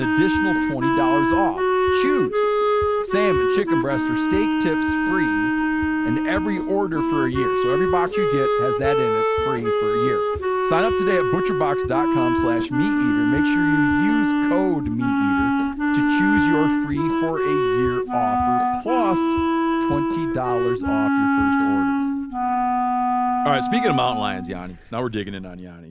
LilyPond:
\new Staff \with { instrumentName = "clarinet" } { \time 4/4 \tempo 4 = 78 dis'4 e'4 fis'4 gis'4 | fis'8. e'16 dis'2.~ | dis'4 e'8 fis'4 gis'4 a'8~ | a'8 gis'4 fis'2 e'8~ |
e'8 d'2. cis'8~ | cis'8 d'4. e'8 fis'4 b8~ | b8 e'2 fis'8 cis'4~ | cis'4 b2. | }